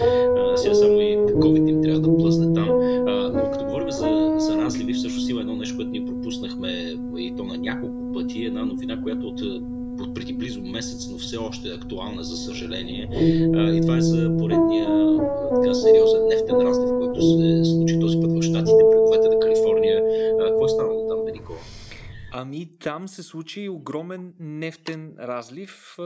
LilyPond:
\new Staff \with { instrumentName = "tuba" } { \time 4/4 \tempo 4 = 90 b4 gis4 dis4 e4 | b4 cis'4 dis'4 b4~ | b1~ | b1~ |
b2.~ b8. e16~ | e4.~ e16 e'8 dis'8 cis'8 b8 a16~ | a8. b4 e2~ e16 | a1 | }